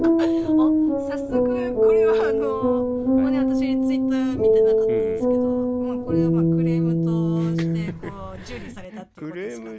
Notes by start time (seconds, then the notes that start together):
0.00 E4
0.43 D#4
0.87 C#4
1.31 B3
1.74 A3
2.61 B3
3.05 C4
4.38 A3
5.20 B3
6.09 E3